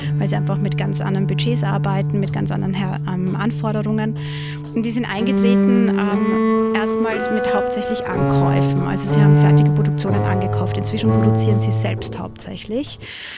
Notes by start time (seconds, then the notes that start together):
0.00 D3
5.17 G3
6.14 A3
7.14 B3
8.15 C#3
9.09 D3
10.07 G#2
11.05 A2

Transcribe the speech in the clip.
weil sie einfach mit ganz anderen Budgets arbeiten, mit ganz anderen Anforderungen. Und die sind eingetreten erstmals mit hauptsächlich Ankäufen. Also sie haben fertige Produktionen angekauft. Inzwischen produzieren sie selbst hauptsächlich.